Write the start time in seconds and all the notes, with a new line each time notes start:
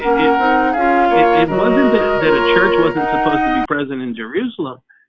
0.00 A#3 C#4 A#4 F#5
0.38 C4 D#4
0.71 C#4 F4 G#4 F5
1.09 A#3 C#5
1.46 F#3 F#4 A#4 D#5
1.82 G#3
2.19 A#3 F4 C#5
2.94 D#4 F#5
3.29 D#5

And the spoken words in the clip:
it it, it wasn't that, that a church wasn't supposed to be present in Jerusalem